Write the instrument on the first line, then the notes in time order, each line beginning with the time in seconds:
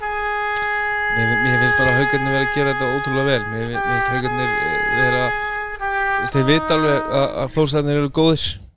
oboe
0.00 G#4
3.73 G4
4.22 G#4
5.79 G4
6.31 D#4